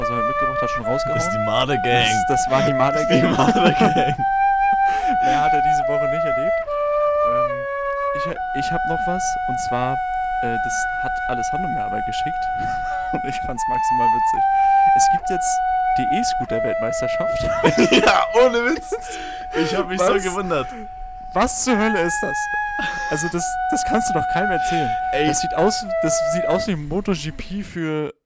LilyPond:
\new Staff \with { instrumentName = "flute" } { \time 4/4 \tempo 4 = 72 d''4 e''4 fis''4 e''4 | fis''4 g''4 fis''4 e''4 | d''4 cis''4 fis''2~ | fis''1~ |
fis''16 a''4 g''4 fis''4. e''16~ | e''2~ e''16 fis''4.~ fis''16~ | fis''2 gis''2 | fis''2. e''4 | }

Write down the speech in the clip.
was er heute mitgebracht hat, schon rausgehauen. Das ist die Marder Gang. Das, das war die Marder Die Gang. Marder Gang. Mehr hat er diese Woche nicht erlebt. Ähm, ich ich habe noch was, und zwar, äh, das hat Alessandro mir aber geschickt. und ich fand es maximal witzig. Es gibt jetzt die E-Scooter-Weltmeisterschaft. ja, ohne Witz. Ich habe mich Was? so gewundert. Was zur Hölle ist das? Also, das, das kannst du doch keinem erzählen. Ey, Das sieht aus, das sieht aus wie MotoGP für.